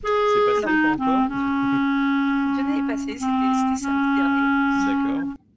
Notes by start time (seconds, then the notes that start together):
0.03 G#4
0.63 D#4
0.97 C4
1.28 C#4
3.18 C4
3.80 C#4